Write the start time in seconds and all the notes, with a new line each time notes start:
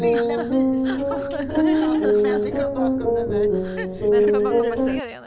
0.00 A#3
0.50 C4
0.97 C#4
1.53 D#4
2.00 G#3
2.52 C#4
2.75 C4
3.02 A#3
3.29 G#3
3.49 F#3
4.00 G#3
4.50 A#3
4.76 C4